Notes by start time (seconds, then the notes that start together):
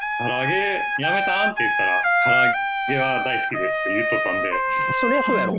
0.00 G#5
1.02 G5
1.55 G#5
2.03 F5
2.53 G5
3.53 D#5
4.51 C5